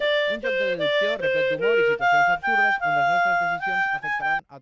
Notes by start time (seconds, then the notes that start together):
0.00 D5
0.42 C5
0.79 D5
1.19 C5
1.59 A#4
1.99 F5
2.42 G5
2.80 F5
3.59 G5
4.01 G#5
4.20 G5